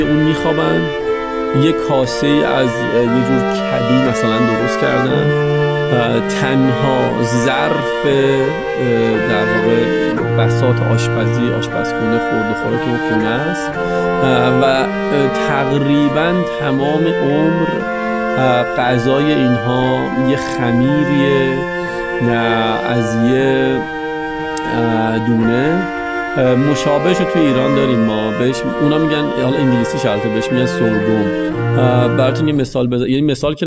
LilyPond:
<<
  \new Staff \with { instrumentName = "clarinet" } { \time 4/4 \tempo 4 = 59 d''4 a'4 d''4 e''4~ | e''4 d''4 dis''4 d''4 | c''2 ais'4. f''8~ | f''8 g''4 f''4 dis''4 d''8~ |
d''8 c''4 f''4 g''4.~ | g''8 a''2 g''4.~ | g''4 f''4 dis''2 | d''4 c''2 ais'4 | }
  \new Staff \with { instrumentName = "violin" } { \time 4/4 a'2 ais'4. d''8 | cis''4 a'4 ais'2~ | ais'4 a'4 f'4. ais'8~ | ais'4. a'4 ais'4.~ |
ais'8 a'8 ais'8 c''4 d''4 c''8~ | c''2 d''4 ais'4~ | ais'2 c''2 | ais'2 a'4 f'4 | }
  \new Staff \with { instrumentName = "cello" } { \time 4/4 f'4 e'4 f'4 g'8 ais'8 | a'8 g'8 f'4 g'4 f'4 | g'4 f'8 dis'8 d'2~ | d'8 dis'8 d'8 c'4 g'4 f'8~ |
f'2.~ f'8 e'8~ | e'8 f'2~ f'8 dis'4~ | dis'4 f'4 g'4 f'4~ | f'4 g'4 f'8 dis'8 d'4 | }
  \new Staff \with { instrumentName = "double bass" } { \time 4/4 d'4 c'4 ais4 g4 | a4 d4 g8 a8 ais4 | dis4 f4 ais,4. ais8~ | ais8 dis4 f4 g8 a8 ais8~ |
ais8 f8 g8 a4 ais4 c'8~ | c'8 f4 ais4. dis4 | dis'4 d'4 c'8 ais8 a4 | ais4 dis4 f4 ais,4 | }
>>